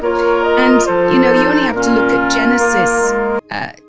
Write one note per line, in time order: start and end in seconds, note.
0.00 0.86 A#3
0.00 1.29 F4
0.00 0.86 A#4
0.00 0.43 C#5
0.43 0.85 D#5
0.85 1.71 F3
0.85 1.72 A4
0.85 1.70 C5
1.29 1.72 D#4
1.70 2.57 A#2
1.70 2.58 C#4
1.70 3.39 F4
1.70 3.39 A#4
2.57 3.39 A#3
2.57 3.00 A#3
3.00 3.39 G#3